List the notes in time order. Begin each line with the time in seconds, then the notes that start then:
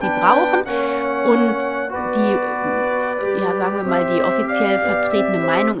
0.00 B3 D4 B4 G5
0.64 A#3 C#4 C#5 F#5
1.89 F#4 B4 D5
1.96 B3
3.17 G3 G4
3.83 C4 C5 E5
4.47 D5 F5
4.83 B3
5.10 C4 E5
5.41 C5